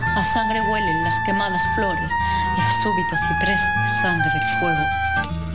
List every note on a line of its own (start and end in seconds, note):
0.00 2.09 A5
2.09 3.12 A#5
3.12 4.18 G#5
4.18 5.23 G5